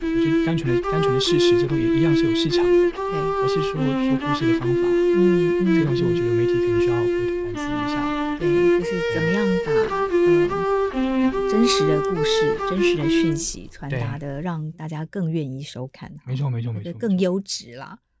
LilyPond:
\new Staff \with { instrumentName = "viola" } { \time 4/4 \tempo 4 = 143 e'4. f'8 g'4 f'4 | e'2 f'4 g'4~ | g'4 c'4 d'8 e'8 f'4~ | f'4. e'8 f'2~ |
f'2 d'2 | f'4 ais'2 a'8 g'8 | f'4 g'4 c'4 g'4~ | g'4 a'4 g'8 f'8 e'4 | }